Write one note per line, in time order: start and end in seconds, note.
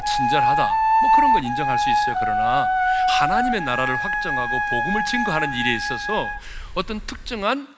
0.00 0.69 G#5
0.69 1.40 A5
1.44 2.12 G#5
2.12 3.55 F#5
3.56 6.42 G#5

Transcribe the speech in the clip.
친절하다, 뭐 그런 건 인정할 수 있어요. 그러나 하나님의 나라를 확정하고 복음을 증거하는 일에 있어서 어떤 특정한